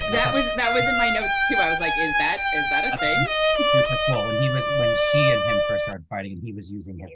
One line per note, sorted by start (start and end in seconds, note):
0.00 0.59 D#5
0.63 1.20 F5
1.20 1.79 G5
1.79 2.36 G#5
2.36 2.95 G5
2.98 3.26 F5
3.26 3.56 D#5
3.56 3.85 D5
3.85 4.14 D#5
4.14 5.92 D5